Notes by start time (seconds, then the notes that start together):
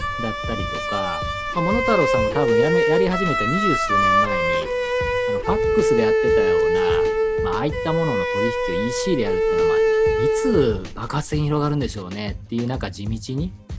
0.00 D5
1.56 C5
2.34 A#4
3.12 E5
3.88 D5
4.25 C5
4.64 B4
5.44 A4
7.71 B4
9.24 A4